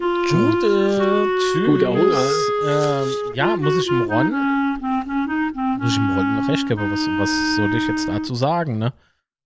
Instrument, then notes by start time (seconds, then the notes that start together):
clarinet
0.00 F4
0.96 F#4
1.91 G#4
3.39 F4
3.60 F#4
3.85 F4
4.07 D#4
4.29 C#4
4.79 C4
5.05 C#4
5.26 D#4
5.54 C4
5.77 C#4
6.74 D#4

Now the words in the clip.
Ciao. Gute, tschüss. Guter Hunger. Ähm, ja, muss ich im Ron, muss ich im Ron recht geben, was, was soll ich jetzt dazu sagen, ne?